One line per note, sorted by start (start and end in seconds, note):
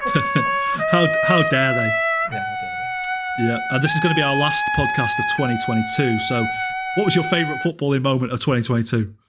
0.00 0.77 C#5
0.78 1.51 D#5
1.51 2.28 E5
2.31 3.84 F#5
3.84 5.37 G#5
5.37 7.68 F#5